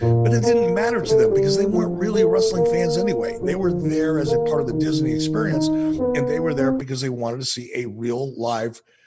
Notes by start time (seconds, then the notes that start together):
0.01 A#2
0.42 A#3
1.08 A3
1.29 G3
1.71 F3
2.11 A3
2.55 A#3
3.41 F#3
3.62 F3
3.81 D#3
4.26 A#3
4.69 D#3
5.51 D#4
5.98 B3
6.57 C4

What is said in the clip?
but it didn't matter to them because they weren't really wrestling fans anyway. They were there as a part of the Disney experience, and they were there because they wanted to see a real live